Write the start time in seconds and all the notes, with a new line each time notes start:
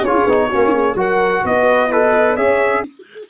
0.00 C#4 G#4 C#5
0.06 F4
0.26 B3 D#4
0.48 C#4 F#4
0.54 A#3
0.72 G#4
0.95 F#3 F#4 A#4 F#5
1.44 B3 B4 D#5
1.90 A4 B4 D#5
2.36 C#4 G#4 C#5 E5